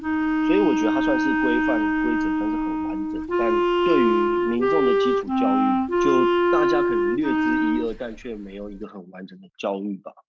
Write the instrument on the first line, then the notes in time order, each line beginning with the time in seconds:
clarinet
0.00 D#4
3.28 F4
4.58 G4
5.25 C4
5.88 F4
7.19 D#4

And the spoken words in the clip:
所以我觉得它算是规范规则，算是很完整。但对于民众的基础教育，就大家可能略知一二，但却没有一个很完整的教育吧。